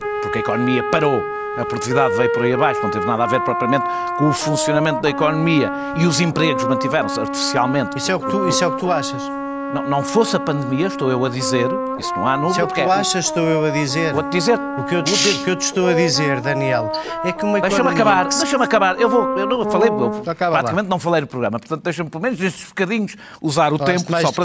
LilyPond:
\new Staff \with { instrumentName = "trombone" } { \time 4/4 \tempo 4 = 95 gis'2. ais'4 | gis'4 f'2 dis'4 | cis'2 c'4 cis'4~ | cis'4 c'4 cis'2~ |
cis'2 c'4 f'4 | fis'4 dis'4 cis'2~ | cis'4 b8 cis'8 dis'4 e'8 dis'8 | cis'2 c'4 gis4 | }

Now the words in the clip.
porque a economia parou, a produtividade veio por aí abaixo, não teve nada a ver propriamente com o funcionamento da economia e os empregos mantiveram-se artificialmente. Isso é, o que tu, isso é o que tu achas? Não, não fosse a pandemia, estou eu a dizer, isso não há número. Isso é o que tu achas, estou eu a dizer. Vou-te dizer. O que, eu te, o que eu te estou a dizer, Daniel, é que uma Deixa-me acabar, deixa-me acabar. Eu vou, eu não falei, eu praticamente lá. não falei no programa, portanto deixa-me pelo menos nestes bocadinhos usar o tempo só para